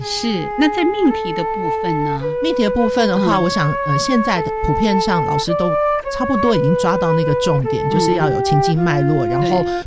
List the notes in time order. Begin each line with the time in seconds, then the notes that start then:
0.00 G#4
1.09 A4
2.20 B4
3.29 C#5
4.35 A4
5.47 D5
6.03 C#5
6.52 B4
7.64 A4
8.19 G4
8.75 F4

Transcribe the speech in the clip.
是那在命题的部分呢？命题的部分的话，嗯我想呃，现在的普遍上老师都差不多已经抓到那个重点，就是要有情境脉络，然后